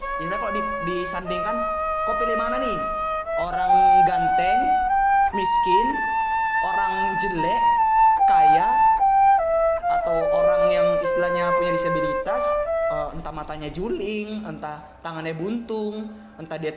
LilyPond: \new Staff \with { instrumentName = "flute" } { \time 4/4 \tempo 4 = 147 cis''2. dis''4~ | dis''1 | e''8 fis''8 g''4 fis''2 | g''4 ais''4. a''4.~ |
a''2 ais''4 a''4 | g''4 a''4 g''4 e''4 | f''8 e''8 d''2 c''4~ | c''2 d''4 e''4 | }